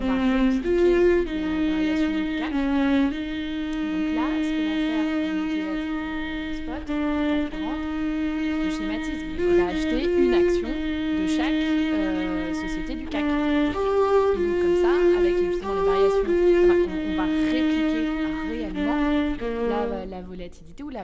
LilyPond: \new Staff \with { instrumentName = "viola" } { \time 4/4 \tempo 4 = 96 c'4 f'4 dis'2 | cis'4 dis'2.~ | dis'2. d'4 | dis'2. f'8 dis'8 |
f'4 dis'2.~ | dis'4 d'4 g'4 f'4~ | f'4 g'4 f'4 dis'4~ | dis'2 d'4 ais4 | }